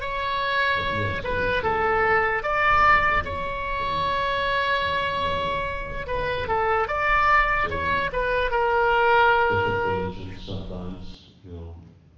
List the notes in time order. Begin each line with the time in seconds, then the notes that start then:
0.00 C#5
1.23 B4
1.63 A4
2.43 D5
3.24 C#5
6.07 B4
6.47 A4
6.87 D5
7.70 C#5
8.12 B4
8.51 A#4